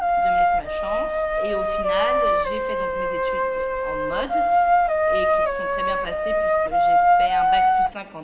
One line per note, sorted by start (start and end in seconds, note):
0.00 0.61 F5
0.63 1.84 D#5
1.84 2.44 D5
2.44 4.26 C5
4.28 4.88 F5
4.88 5.45 D#5
5.45 6.06 C#5
6.07 6.68 D#5
6.70 7.27 F5
7.27 7.87 F#5